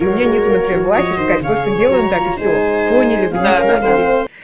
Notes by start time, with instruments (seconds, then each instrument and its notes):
0.00 tuba F#3, horn F#4, viola A#4, flute C#5
0.23 tuba G#3
0.47 tuba A#3
0.73 tuba F#3
0.93 tuba F3, viola C#5, flute D#5
1.16 tuba D#3, viola C5
1.40 tuba C#3, horn G#4, viola C#5, flute F5
1.66 flute C#5
1.88 tuba F#3, horn F#4, flute A#5
2.15 horn F4
2.36 tuba G#3, horn D#4, viola C5, flute G#5
3.31 horn C#4, tuba C#4, viola G#4, flute F5
3.57 viola A#4
3.80 tuba A3, horn C4, viola C5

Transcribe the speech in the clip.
И у меня нету, например, власти сказать, просто делаем так и все. Поняли вы, не да, поняли. Да, да.